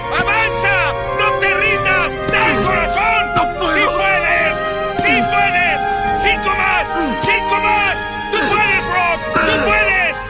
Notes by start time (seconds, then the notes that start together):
0.01 A#4
1.06 C5
1.39 D5
2.15 D#5
2.82 F5
3.54 D5
4.22 D#5
4.93 F5
5.65 G5
6.34 G#5
6.88 G5
7.07 A#5
7.76 G#5
9.19 D#5